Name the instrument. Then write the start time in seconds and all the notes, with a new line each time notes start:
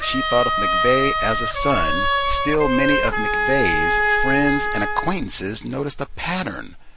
oboe
0.00 D#5
1.54 C#5
2.59 C5
3.11 G#4